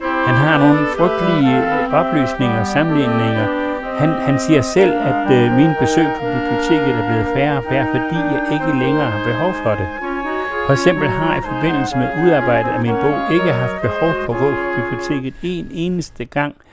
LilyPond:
<<
  \new Staff \with { instrumentName = "flute" } { \time 4/4 \tempo 4 = 126 c''4 d''4 e''4 f''4 | e''4 d''2. | dis''2 f''4 g''4~ | g''4 f''2. |
g''2. gis''4~ | gis''2. ais''4 | gis''8 fis''8 f''8 fis''8 gis''4 fis''8 f''8 | dis''2 cis''2 | }
  \new Staff \with { instrumentName = "oboe" } { \time 4/4 g'4. a'8 b'4 a'4 | g'1~ | g'2 ais'2~ | ais'1~ |
ais'2 c''2~ | c''4 cis''2. | c''4 gis'2 cis''4~ | cis''4 c''4 gis'2 | }
  \new Staff \with { instrumentName = "clarinet" } { \time 4/4 e'4 d'4 g'4 c'4~ | c'4 b4 c'4 d'4 | c'2 d'2 | dis'4 d'2. |
dis'1~ | dis'4 f'8 fis'8 gis'8 f'8 fis'8 f'8 | dis'4 cis'8 dis'8 f'8 dis'8 cis'4 | ais'4 gis'8 fis'8 f'2 | }
  \new Staff \with { instrumentName = "bassoon" } { \time 4/4 c'4 b4 a8 g8 a8 b8 | c'4 g4 a4 b4 | c'2 ais8 gis8 g8 f8 | dis4 ais2. |
dis'4 d'4 c'8 ais8 gis4~ | gis4 cis'8 dis'8 f'8 cis'8 fis4 | gis4 cis4 cis'8 c'8 ais8 gis8 | fis4 gis4 cis2 | }
>>